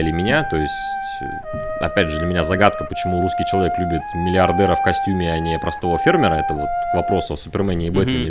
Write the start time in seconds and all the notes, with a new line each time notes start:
0.00 G5
1.43 D#5
2.90 F5
3.99 G#5
4.35 G5
5.07 G#5
5.82 G5
6.55 F5